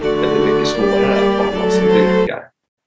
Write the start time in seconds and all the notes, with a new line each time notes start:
0.00 D3 A3 F#4 D5
0.74 G3 A#3 G4
1.52 F#3 A3 A4
1.88 C5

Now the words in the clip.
det blir mycket svårare att vara någon som dyrkar